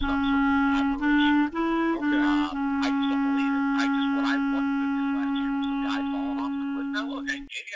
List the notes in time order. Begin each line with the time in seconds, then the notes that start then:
0.01 C#4
0.98 D4
1.52 E4
1.98 D4
2.51 C#4